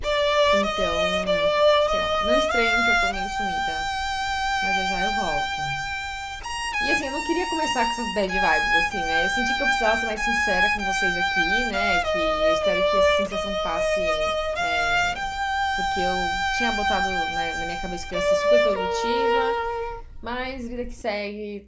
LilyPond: \new Staff \with { instrumentName = "violin" } { \time 4/4 \tempo 4 = 96 d''4 dis''4 d''4 dis''4 | f''4 g''2.~ | g''2~ g''16 ais''8 gis''8 ais''8.~ | ais''4~ ais''16 gis''4 g''4.~ g''16~ |
g''16 gis''4 g''4. f''8 dis''8.~ | dis''16 d''4 dis''2 f''8.~ | f''16 g''2.~ g''8.~ | g''4 d''4 ais'2 | }